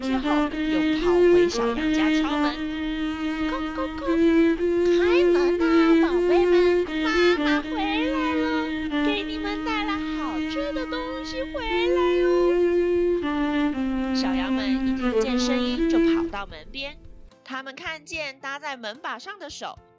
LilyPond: \new Staff \with { instrumentName = "viola" } { \time 4/4 \tempo 4 = 118 c'8 d'8 dis'4 f'4 ais8 dis'8~ | dis'8 d'8 dis'2. | e'4 f'2 e'4 | f'4. dis'8 f'8 d'8 dis'4~ |
dis'4. d'8 dis'2~ | dis'2. f'4~ | f'2 d'4 c'4~ | c'4. b16 a16 b4 e'4 | }